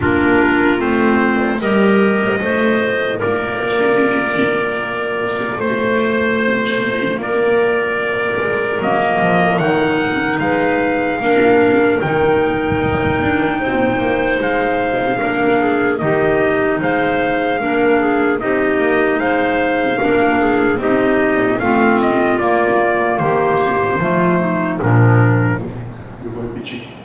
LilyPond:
<<
  \new Staff \with { instrumentName = "trumpet" } { \time 4/4 \tempo 4 = 75 ais'4 c''4 dis''2 | d''2. c''4~ | c''4 d''2 dis''4 | fis''4 f''2 g''4~ |
g''2 f''2 | dis''4 f''2 dis''4 | f''2 dis''4 f''8 dis''8 | d''4 c''2 ais'4 | }
  \new Staff \with { instrumentName = "clarinet" } { \time 4/4 f'2 ais'4 c''4 | ais'2. c''4~ | c''4 ais'2.~ | ais'4 b'4 ais'2~ |
ais'4 c''2 ais'8 gis'8 | g'4 c''4 ais'8 gis'8 g'4 | c''4 ais'8 gis'8 g'4 f'4~ | f'4 g'4 f'8 dis'8 d'4 | }
  \new Staff \with { instrumentName = "clarinet" } { \time 4/4 d'4 c'4 g'4 f'4~ | f'1~ | f'2. ais4 | dis'2 d'4 dis'4~ |
dis'2. d'4 | dis'2 d'4 dis'4~ | dis'4 d'4 dis'4 c'4 | ais2 a4 f4 | }
  \new Staff \with { instrumentName = "double bass" } { \time 4/4 ais4 a4 g4 a4 | ais2. a4~ | a4 ais4. gis8 fis8 f8 | dis4 gis4 ais4 dis4 |
dis'8 d'8 c'8 ais8 gis4 ais4 | dis4 gis4 ais4 c'8 ais8 | gis4 ais4 c'4 a4 | ais4 dis4 f4 ais,4 | }
>>